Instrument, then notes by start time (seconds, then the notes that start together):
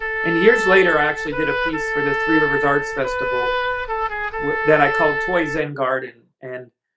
oboe
0.00 A4
1.31 B4
1.71 A4
3.03 B4
3.88 A4
4.09 G#4
4.32 A4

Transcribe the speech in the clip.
And years later, I actually did a piece for the Three Rivers Arts Festival w- that I called Toy Zen Garden, and